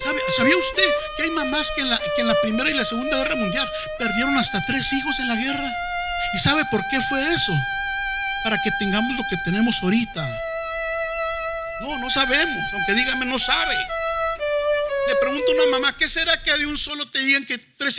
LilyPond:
\new Staff \with { instrumentName = "violin" } { \time 4/4 \tempo 4 = 121 c''4. d''8 dis''2 | d''4 dis''2. | f''4 g''2 f''4~ | f''4 g''2.~ |
g''1~ | g''8 e''2.~ e''8 | g''2. fis''4 | e''4 d''4 cis''4 b'4 | }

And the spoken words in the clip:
¿Sabía usted que hay mamás que en, la, que en la Primera y la Segunda Guerra Mundial perdieron hasta tres hijos en la guerra? ¿Y sabe por qué fue eso? Para que tengamos lo que tenemos ahorita. No, no sabemos. Aunque dígame, no sabe. Le pregunto a una mamá, ¿qué será que de un solo te digan que tres